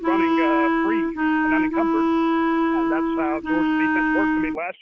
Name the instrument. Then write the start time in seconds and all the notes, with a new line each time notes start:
clarinet
0.00 E4
1.13 D#4
1.69 E4
3.42 D#4